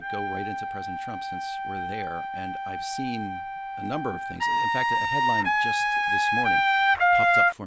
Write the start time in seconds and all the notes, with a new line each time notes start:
0.00 G5
4.40 A#5
5.44 G#5
6.45 G5
6.99 F5